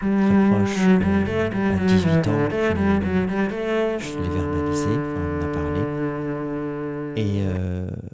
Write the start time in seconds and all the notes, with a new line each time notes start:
0.01 G3
0.75 F#3
1.03 G3
1.26 A3
1.52 G3
1.78 F#3
2.03 E3
2.26 D3
2.50 A3
2.76 G3
3.03 F#3
3.28 G3
3.50 A3
4.02 D3